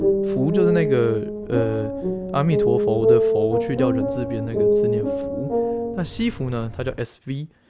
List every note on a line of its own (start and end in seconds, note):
0.00 0.49 G3
0.49 1.49 G#3
1.53 2.02 C#4
2.02 2.50 F#3
2.50 3.00 G#3
3.01 3.51 A3
3.51 3.76 A#3
3.77 3.99 C4
3.99 4.49 C#4
4.54 5.02 G#3
5.02 5.50 C#4
5.50 6.00 A#3